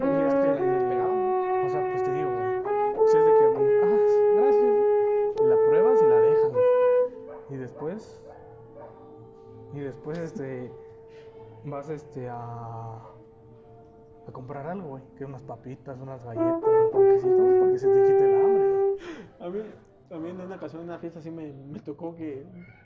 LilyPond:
\new Staff \with { instrumentName = "horn" } { \time 4/4 \tempo 4 = 101 cis'4 fis'2.~ | fis'8 gis'8 a'4 gis'2~ | gis'4 a'2 b'4 | a'1~ |
a'1~ | a'1~ | a'2.~ a'8 e'8 | a'8 g'8 fis'4 g'2 | }